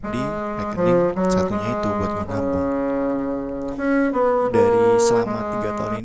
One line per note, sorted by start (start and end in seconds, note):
0.03 0.75 G#3
0.75 1.12 F3
1.15 1.50 F#3
1.50 2.25 G#3
2.27 3.77 C#3
3.77 4.12 C#4
4.12 4.50 B3
4.52 5.24 A#3
5.24 5.99 G#3